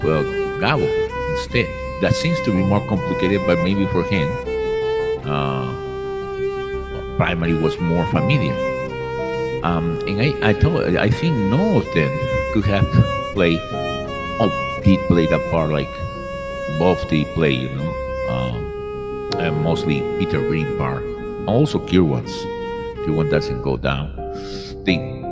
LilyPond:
\new Staff \with { instrumentName = "violin" } { \time 4/4 \tempo 4 = 81 g'4 a'8 b'8 c''2 | b'8 c''8 b'4 a'4 g'4~ | g'2 gis'8 ais'8 c''4 | ais'4 gis'2 ais'4 |
c''4 cis''4 dis''4 cis''4 | c''4 cis''2. | c''4 gis'2.~ | gis'2 ais'4 gis'4 | }